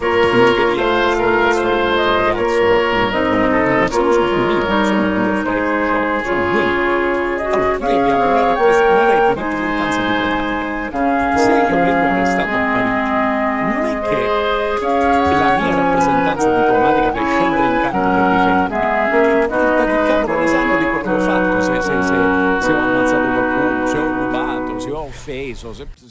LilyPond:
<<
  \new Staff \with { instrumentName = "flute" } { \time 4/4 \tempo 4 = 77 cis''4 f''4. dis''8 cis''4 | dis''4 cis''2 c''4 | cis''4. dis''8 f''4 g''4 | gis''2 f''2 |
dis''2. f''8 fis''8 | gis''4 fis''4 gis''4 fis''4 | e''4 dis''4 cis''4 b'4 | ais'4 b'2. | }
  \new Staff \with { instrumentName = "oboe" } { \time 4/4 ais'4 c''8 ais'8 c''4 ais'4~ | ais'8 a'8 ais'2 gis'4~ | gis'2 cis''2 | c''2 gis'2~ |
gis'2 c''4 cis''4~ | cis''8 b'8 ais'8 b'8 cis''8 b'8 ais'4 | gis'4 fis'8 b'8 gis'4 fis'4~ | fis'1 | }
  \new Staff \with { instrumentName = "clarinet" } { \time 4/4 f'1 | dis'4 f'4 dis'2 | f'4. fis'8 gis'4 ais'4 | dis'2 cis'2 |
c'2 gis'2 | cis'4 dis'4 e'4 cis'4 | b8 cis'8 dis'4 e'4 dis'4 | cis'4 dis'2. | }
  \new Staff \with { instrumentName = "bassoon" } { \time 4/4 ais4 a2 ais4 | c'4 ais8 gis8 g4 gis4 | cis2 cis'8 c'8 ais4 | gis2 cis8 dis8 f8 fis8 |
gis2. cis'4 | f4 dis4 cis4 fis4 | gis8 ais8 b8 gis8 e8 cis8 fis4 | fis,4 b,2. | }
>>